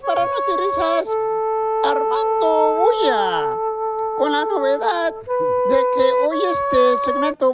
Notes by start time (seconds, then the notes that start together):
0.00 C#5
1.02 A4
5.26 B4
6.28 C#5